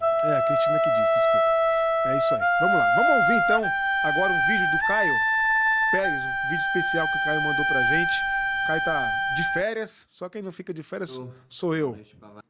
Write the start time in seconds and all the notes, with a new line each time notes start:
0.00 E5
2.39 F5
3.62 G5
4.80 A5
6.01 G5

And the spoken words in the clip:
É, a Cristina que disse, desculpa. É isso aí. Vamos lá. Vamos ouvir então agora um vídeo do Caio Pérez, um vídeo especial que o Caio mandou pra gente. O Caio tá de férias, só quem não fica de férias sou, sou eu.